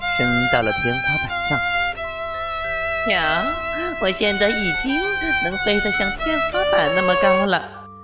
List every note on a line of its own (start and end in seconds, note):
0.00 0.61 F5
0.61 1.27 G5
1.29 1.94 F5
1.96 4.22 E5
4.22 4.87 F#5
4.88 5.51 G5
5.51 6.16 F#5
6.19 6.51 E5
6.52 6.84 D5
6.84 7.46 C#5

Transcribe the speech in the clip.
升到了天花板上。瞧，我现在已经能飞得像天花板那么高了，